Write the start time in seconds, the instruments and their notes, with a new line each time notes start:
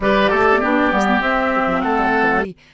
0.00 bassoon G3, clarinet G4, oboe B4, flute D5
0.30 bassoon A3, oboe A4
0.60 bassoon B3, clarinet D4, oboe G4
0.91 bassoon G3, clarinet B3
1.20 bassoon C4, clarinet C4, flute E5
1.80 bassoon A3, oboe A4, flute F#5